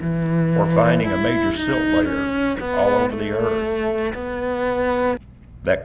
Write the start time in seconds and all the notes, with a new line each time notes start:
0.00 E3
1.03 E4
1.56 D#4
2.05 C#4
2.60 B3
3.09 A3
4.14 B3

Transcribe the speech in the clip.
or finding a major silt layer all over the earth that